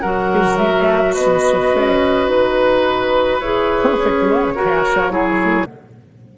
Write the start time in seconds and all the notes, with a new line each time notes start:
0.00 F#3 F#4 A#4 F#5
0.57 E5
1.14 B3 B4 D#5
1.72 C#4
2.27 D#4 B4
3.40 E4 G#4 C#5
3.97 C#4
4.54 F#4 A#4
5.09 F#3 E4 G#4